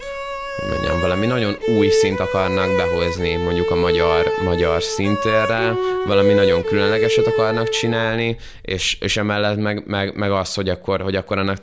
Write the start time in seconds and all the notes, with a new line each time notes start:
0.00 C#5
1.61 A4
2.11 B4
3.19 A4
5.03 C#5
5.58 F#4
6.10 B4
6.62 A4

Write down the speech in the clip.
hogy mondjam, valami nagyon új szint akarnak behozni mondjuk a magyar, magyar szintérre, valami nagyon különlegeset akarnak csinálni, és, és emellett meg, meg, meg az, hogy akkor, hogy akkor annak